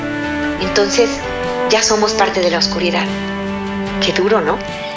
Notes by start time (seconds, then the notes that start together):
0.00 D4
0.61 C#4
1.20 B3
1.74 A3
2.34 G3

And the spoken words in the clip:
entonces ya somos parte de la oscuridad. Qué duro, ¿no?